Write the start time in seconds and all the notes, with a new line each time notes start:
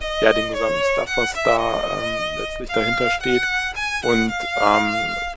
0.00 D#5
0.53 C#5
1.06 F#5
1.35 E5
1.58 D#5
2.68 F5
3.20 F#5
3.75 G#5
4.02 F#5
4.28 F5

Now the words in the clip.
ja, dem gesamten Stuff, was da ähm, letztlich dahinter steht. Und ähm,